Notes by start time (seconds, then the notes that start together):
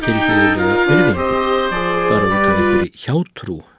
0.00 D#4 G4 G5
0.27 A4
0.56 F4 A#4 F5
0.85 D4 B4
1.11 C4 G4 C5
1.17 D#5
1.70 F3 G#4 D5
2.27 G3 G4 B4
2.56 F4